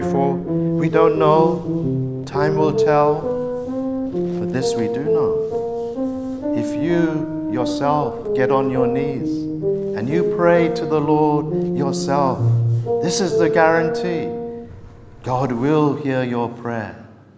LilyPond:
\new Staff \with { instrumentName = "tuba" } { \time 4/4 \tempo 4 = 131 f4 e4 a8 g8 f8 e8 | c4 g4 a4 b4 | c'4 f4 ais4 a4 | ais4 c'4 d'4 dis'4~ |
dis'8 d'8 c'8 ais8 gis4 ais4 | dis4 g4 gis4 ais4 | dis4 f2 ais,4 | ais4 a4 ais2 | }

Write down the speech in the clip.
for. We don't know. Time will tell. But this we do know. If you yourself get on your knees and you pray to the Lord yourself, this is the guarantee God will hear your prayer.